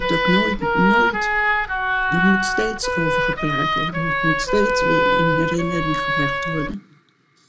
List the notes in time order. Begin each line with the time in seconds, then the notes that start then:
0.00 B4
0.60 A#4
1.12 G#4
1.68 F#4
2.82 B4
3.36 D#5
3.93 C#5
4.46 B4
5.57 C#5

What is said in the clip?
het ook nooit, nooit, er moet steeds over gepraat worden. Het moet steeds weer in herinnering gebracht worden.